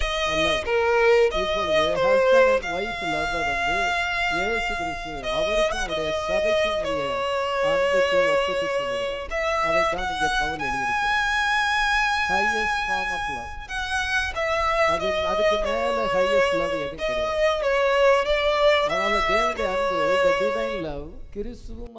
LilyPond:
\new Staff \with { instrumentName = "violin" } { \time 4/4 \tempo 4 = 92 dis''4 ais'4 dis''4 c''4 | f''1 | dis''8. fis''16 dis''4. cis''4.~ | cis''2~ cis''16 e''4 fis''8.~ |
fis''16 gis''2.~ gis''8.~ | gis''4 fis''4 e''4 dis''4 | cis''2 dis''4 cis''4 | d''4 e''4 cis''2 | }